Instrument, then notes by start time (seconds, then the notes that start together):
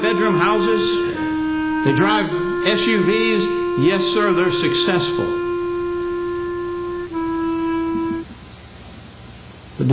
clarinet
0.00 F4
1.13 D#4
2.27 F4
7.10 E4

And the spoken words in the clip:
bedroom houses. They drive SUVs. Yes, sir, they're successful. But